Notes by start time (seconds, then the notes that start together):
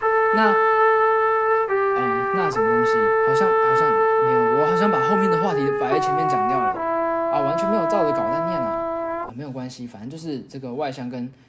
0.01 A4
1.68 G4
2.55 A4
5.49 G#4
5.90 F#4
6.75 E4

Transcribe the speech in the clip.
那，嗯，那什么东西？好像好像没有，我好像把后面的话题摆在前面讲掉了，啊，完全没有照着稿在念啊，啊，没有关系，反正就是这个外向跟